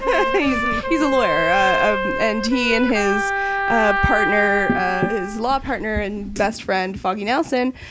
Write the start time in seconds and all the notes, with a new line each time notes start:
0.00 C5
0.40 D5
0.82 C5
2.50 B4
2.93 G4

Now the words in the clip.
he's he's a lawyer, uh, um, and he and his uh, partner, uh, his law partner and best friend Foggy Nelson,